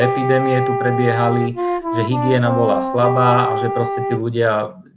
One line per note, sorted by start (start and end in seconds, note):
0.00 1.50 G4
1.52 1.80 F4
1.80 2.09 E4
2.09 2.39 D4
2.40 2.99 C4
2.99 4.19 G4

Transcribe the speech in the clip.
epidémie tu prebiehali, že hygiena bola slabá a že proste tí ľudia